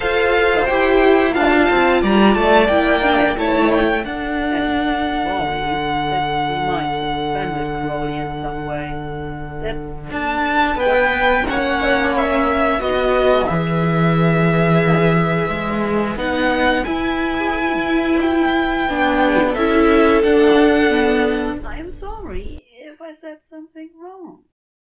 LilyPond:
<<
  \new Staff \with { instrumentName = "violin" } { \time 4/4 \tempo 4 = 89 f''4 g''4 a''4 ais''8 a''8 | g''4 a''8 g''8 fis''2~ | fis''1~ | fis''2. a''4 |
g''4 fis''4 e''4 dis''4 | e''1 | fis''4 gis''2 g''4~ | g''4 e''4 fis''2 | }
  \new Staff \with { instrumentName = "violin" } { \time 4/4 c''2 f''4 d''4~ | d''4 cis''4 a'2~ | a'1~ | a'1 |
b'4 cis''2 b'4~ | b'1~ | b'1~ | b'4 a'2. | }
  \new Staff \with { instrumentName = "viola" } { \time 4/4 a'4 g'4 f'2 | e'8 d'8 e'4 d'2~ | d'1~ | d'1~ |
d'4 cis'2 fis'4 | gis'1 | dis'4 e'2. | d'4 e'4 d'4 b4 | }
  \new Staff \with { instrumentName = "cello" } { \time 4/4 f'4 e'4 d'8 c'8 g8 a8 | ais4 a4 d'2 | d1~ | d2. d'4 |
b4 ais2 b4 | e2. gis4 | b4 e'2. | b4 cis'4 d'2 | }
>>